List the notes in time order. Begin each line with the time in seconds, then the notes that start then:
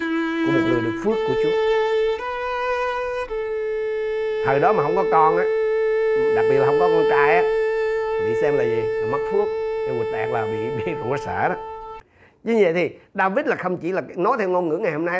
0.00 E4
1.10 A4
2.18 B4
3.28 A4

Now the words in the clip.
của một người được phước của Chúa. Thời đó mà không có con á, đặc biệt là không có con trai á bị xem là gì? Là mất phước. Cái quỵt đạt là bị bị rủa xả đó. Như vậy thì David là không chỉ là nói theo ngôn ngữ ngày hôm nay